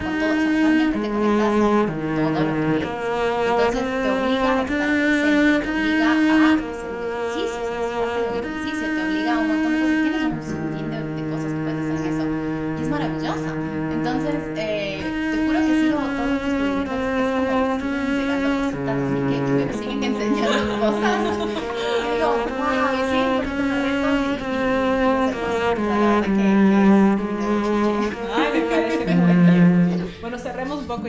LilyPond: \new Staff \with { instrumentName = "cello" } { \time 4/4 \tempo 4 = 64 dis'4 gis4 dis4 ais4 | c'4 d'4 dis'4 ais4~ | ais4 dis'2 dis4~ | dis1 |
dis'4 cis'4 c'4 cis'4 | cis4 gis2 ais4 | c'4 cis'4 c'4 ais8 gis8 | g4 gis4 ais4 f4 | }